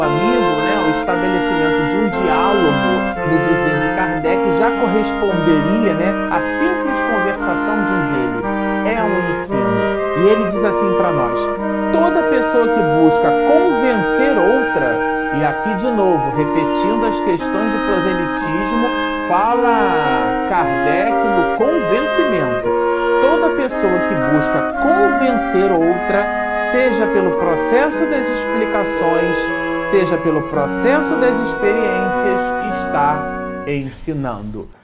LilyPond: <<
  \new Staff \with { instrumentName = "flute" } { \time 4/4 \tempo 4 = 57 f''1~ | f''4 dis''4 c''4 ais'4~ | ais'4 dis''4 d''4 dis''4 | f''4 g''2 gis''8 ais''8~ |
ais''8 gis''2 fis''4 f''8~ | f''8 dis''4 cis''4 dis''4 f''8~ | f''8 dis''4 cis''4 b'4. | cis''4 ais'4 b'4 cis''4 | }
  \new Staff \with { instrumentName = "oboe" } { \time 4/4 c''4 ais'4 c''4 a'4 | ais'2 gis'8 g'8 f'4 | g'8 gis'8 ais'8 c''8 ais'2~ | ais'1~ |
ais'8 dis''4 c''4 ais'4 gis'8 | ais'8 c''4 ais'4 gis'8 fis'8 f'8 | g'8 gis'4. g'8 gis'4.~ | gis'4 fis'2. | }
  \new Staff \with { instrumentName = "clarinet" } { \time 4/4 f'8 dis'8 d'4 c'4 f'8 dis'8 | cis'4 dis'2 d'4 | dis'8 f'8 g'4 f'4 dis'4~ | dis'8 d'8 dis'2~ dis'8 f'8~ |
f'8 dis'2 cis'8 dis'8 f'8 | g'8 gis'8 fis'8 f'4 dis'4 gis8 | ais8 b4 cis'8 dis'4 e'4~ | e'4 cis'4 b2 | }
  \new Staff \with { instrumentName = "bassoon" } { \time 4/4 a4 ais4 a8 g8 f4 | ais8 gis8 g4 gis2 | g8 f8 g8 gis8 ais8 gis8 g8 dis8 | ais4 dis4. dis'4 d'8~ |
d'8 c'4 gis4 ais8 c'8 cis'8~ | cis'8 gis4 ais4 c'4 cis'8~ | cis'8 gis4 ais4 gis4 dis8 | e4 fis8 e8 dis8 b,8 fis,4 | }
>>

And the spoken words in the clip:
amigo, né, o estabelecimento de um diálogo no dizer de Kardec já corresponderia, né, a simples conversação, diz ele, é um ensino. E ele diz assim para nós: toda pessoa que busca convencer outra, e aqui de novo, repetindo as questões de proselitismo, fala Kardec no convencimento toda pessoa que busca convencer outra, seja pelo processo das explicações, seja pelo processo das experiências, está ensinando.